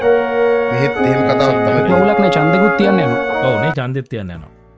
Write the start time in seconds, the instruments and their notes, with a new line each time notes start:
0.00 tuba A#3, trombone A#4, horn C#5, trumpet F#5
0.94 tuba C4, trombone G#4, horn D#5
1.89 tuba C#4, horn C#5, trumpet F5
2.80 tuba A#3, trombone C#4, trumpet F#5
3.32 trombone D#4